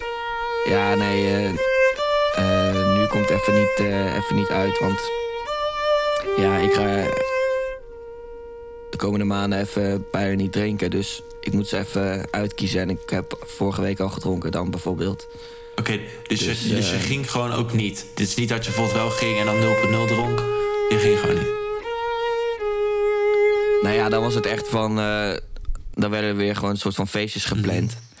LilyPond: \new Staff \with { instrumentName = "violin" } { \time 4/4 \tempo 4 = 77 ais'2 c''8 d''8 dis''8 d''8 | c''4 ais'2 d''4 | g'4 c''4 ais'2~ | ais'1~ |
ais'1~ | ais'1 | c''2 gis'2 | ais'4 gis'2. | }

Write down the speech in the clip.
ja, nee, eh, nu komt het even niet, even niet uit, want ja, ik ga de komende maanden even bijna niet drinken, dus ik moet ze even uitkiezen en ik heb vorige week al gedronken dan bijvoorbeeld. Oké, dus, Dus, je, dus je eh, ging gewoon ook niet. Dit is niet dat je bijvoorbeeld wel ging en dan 0.0 dronk. Je ging gewoon niet. Nou ja, dan was het echt van. eh, dan werden er weer gewoon een soort van feestjes gepland.